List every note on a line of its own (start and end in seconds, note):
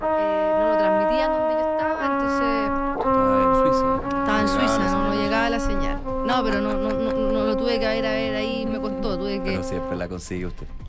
0.01 1.99 D#4
1.99 2.99 C#4
3.02 4.02 C4
4.02 6.01 C#4
6.01 10.00 C4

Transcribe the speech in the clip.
eh, no lo transmitían donde yo estaba, entonces Tú estabas en Suiza. ¿no? estaba en Suiza, no, no llegaba la señal. No, pero no, no, no, no lo tuve que ver a ver ahí, me costó, tuve que Pero siempre la consigue usted.